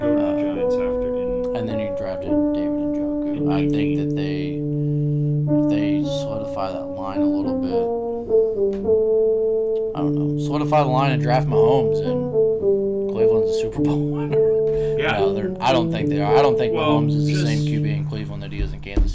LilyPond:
\new Staff \with { instrumentName = "tuba" } { \time 4/4 \tempo 4 = 107 d'4 b2 cis'4 | d'2 d2~ | d4.~ d16 d'4 cis'4~ cis'16~ | cis'8. d'8 c'8 ais4 a8 g8 a16~ |
a4.~ a16 d2~ d16~ | d8 a4 b8 a8 g4 a8~ | a8 d4 a4. g8 fis8 | e8 d8 a4 d2 | }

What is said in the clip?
go to the Uh, Giants after in. And then he drafted David Njoku. In I think that they, if they solidify that line a little bit, I don't know, solidify the line and draft Mahomes, and Cleveland's a Super Bowl winner. Yeah, No, they're. I don't think they are. I don't think Well, Mahomes is the same QB in Cleveland that he is in Kansas